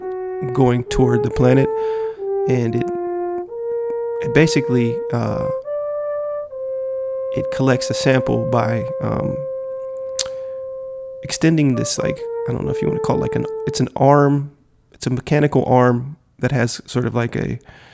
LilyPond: \new Staff \with { instrumentName = "horn" } { \time 4/4 \tempo 4 = 138 fis'2 gis'4 a'4~ | a'4 g'4 f'2 | ais'1 | c''4 d''2 c''4~ |
c''1~ | c''1~ | c''2. d''8 c''8 | ais'4 a'2. | }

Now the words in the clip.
going toward the planet, and it, it basically uh, it collects a sample by um, extending this like I don't know if you want to call it like an it's an arm it's a mechanical arm that has sort of like a